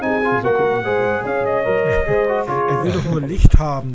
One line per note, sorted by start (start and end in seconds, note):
0.00 0.41 C4
0.00 0.20 D#4
0.00 0.43 G#4
0.00 0.42 G#5
0.24 0.43 F4
0.43 0.83 A#3
0.43 0.84 F#4
0.43 0.83 A#4
0.43 1.25 F#5
0.83 1.24 G#3
0.83 1.64 G#4
0.83 1.24 C5
1.24 1.65 C#4
1.24 2.08 C#5
1.24 1.45 F5
1.45 2.47 D#5
1.64 2.06 F#3
1.64 2.05 A#4
2.06 2.47 G#3
2.06 2.26 G#4
2.06 2.48 C5
2.28 2.46 F#4
2.46 2.88 C#3
2.46 2.87 F4
2.46 2.89 G#4
2.46 2.88 C#5